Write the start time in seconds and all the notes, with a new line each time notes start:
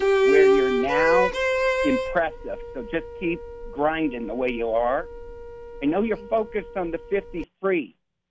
0.00 G4
0.88 B4
1.33 C5
2.18 A#4